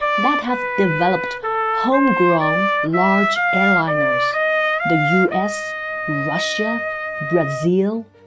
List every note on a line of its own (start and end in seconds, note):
0.00 0.47 D5
0.48 1.43 B4
1.43 1.91 A4
1.92 2.39 C5
2.39 2.87 D5
2.92 3.35 E5
3.35 3.83 F5
3.86 4.32 D5
4.32 4.79 D#5
4.79 5.27 F5
5.30 7.69 D#5